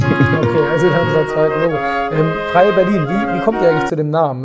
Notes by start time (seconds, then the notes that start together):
0.00 C#4 F4 G#4 C#5
0.40 A#3 A#4
0.82 F#3 F#4
1.03 F3
1.26 D#3 D#5
1.49 C5
1.68 C#3 G#4 C#5 F5
2.10 G#3 C5 D#5
3.04 C#4 C#5 F5
3.27 C5
3.48 D#4 F#4 A#4 F#5
3.68 C#4 F4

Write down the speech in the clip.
Okay, also dann in der zweiten Logo. Ähm, Freie Berlin, wie, wie kommt ihr eigentlich zu dem Namen?